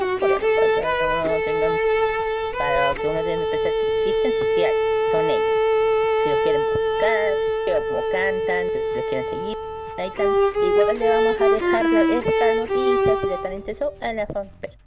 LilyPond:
\new Staff \with { instrumentName = "violin" } { \time 4/4 \tempo 4 = 142 fis'8 g'8 a'4 b'4 a'4~ | a'2 b'4 a'4~ | a'1~ | a'1~ |
a'1~ | a'1 | g'4 gis'4 a'4 g'8 f'8 | e'4 a'4 g'2 | }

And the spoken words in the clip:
los coreanos, para que uno tengan, para que uno debe pensar que existen, sí, sí hay, son ellos. Si los quieren buscar, cómo cantan, si los quieren seguir, están. Igual le vamos a dejar la- esta noticia, si le están interesados, en la fanpage.